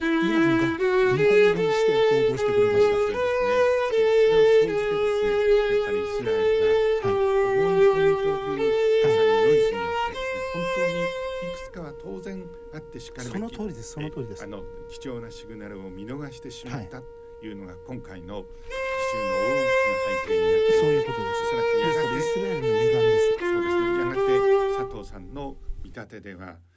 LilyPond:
\new Staff \with { instrumentName = "violin" } { \time 4/4 \tempo 4 = 77 e'4 fis'8 gis'8 a'4 gis'4 | b'4 a'4 gis'2 | a'4 g'2 a'4~ | a'8 ais'8 c''2 ais'4~ |
ais'1~ | ais'1 | c''2 a'4 ais'4~ | ais'4 a'4 f'4 g'4 | }